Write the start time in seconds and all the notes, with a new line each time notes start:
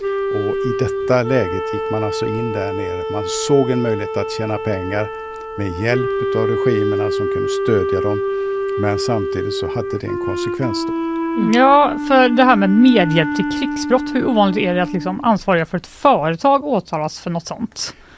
0.00 G4
1.20 A4
5.89 G4
10.04 F4
10.58 E4
11.80 D4